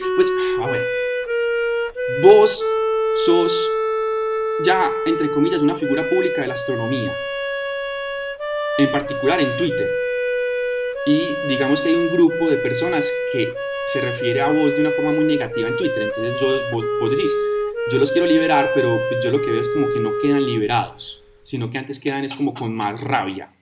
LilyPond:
\new Staff \with { instrumentName = "clarinet" } { \time 4/4 \tempo 4 = 93 fis'4 b'4 ais'4 b'4 | a'1~ | a'4 b'4 cis''2~ | cis''4 d''4 cis''4 b'4~ |
b'4 cis''2 b'4~ | b'4 cis''4 b'2 | ais'8 c''8 cis''4 gis'4. ais'8 | c''2 gis'2 | }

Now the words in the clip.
pues, a ver, vos sos ya, entre comillas, una figura pública de la astronomía, en particular en Twitter. Y digamos que hay un grupo de personas que se refiere a vos de una forma muy negativa en Twitter. Entonces yo, vos, vos decís, yo los quiero liberar, pero pues yo lo que veo es como que no quedan liberados, sino que antes quedan es como con más rabia.